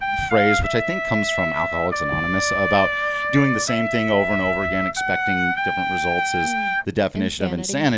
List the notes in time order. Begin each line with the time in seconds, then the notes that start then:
0.00 G5
0.30 F5
0.63 E5
1.90 D5
3.67 E5
4.95 F#5
5.56 G5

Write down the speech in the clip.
phrase, which I think comes from Alcoholics Anonymous, about doing the same thing over and over again, expecting different results, is the definition of Insanity.